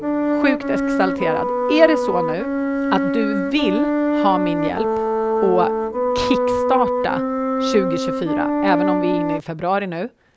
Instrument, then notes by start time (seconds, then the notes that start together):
bassoon
0.00 D4
0.59 C#4
1.18 B3
2.35 C#4
3.56 D4
4.74 A3
5.91 B3
7.06 C4
8.24 D4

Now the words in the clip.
sjukt exalterad. Är det så nu att du vill ha min hjälp och kickstarta 2024, även om vi är inne i februari nu,